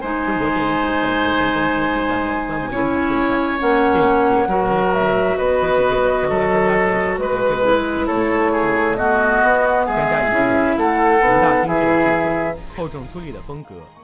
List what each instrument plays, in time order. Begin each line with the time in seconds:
0.00 bassoon G#3, clarinet D#4, oboe C5, flute G#5
2.70 bassoon C#4, clarinet E4, oboe C#5
3.58 bassoon A#3, clarinet C#4, flute F#5
4.47 bassoon F#3, clarinet F#4, oboe A#4
4.93 flute E5
5.36 bassoon B3, oboe B4, flute D#5
6.29 bassoon F#3, oboe A4
7.16 bassoon G#3, flute B4, oboe B4
7.62 clarinet E4
8.06 bassoon A3, oboe A4, flute C#5
8.51 oboe G#4
8.95 clarinet B3, oboe F#4, flute D#5
9.42 bassoon B3
9.86 bassoon G#3, oboe G#4, flute E5
10.29 bassoon C#4, clarinet E4
10.77 bassoon A3, oboe A4, flute F#5
11.20 bassoon B3, clarinet D#4
11.63 bassoon E3, clarinet E4, oboe G#4, flute E5